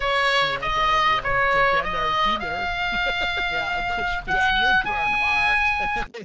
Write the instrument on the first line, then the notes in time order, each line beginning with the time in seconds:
oboe
0.00 C#5
0.61 D#5
1.23 C#5
1.83 D#5
2.39 F5
4.27 F#5
4.84 G#5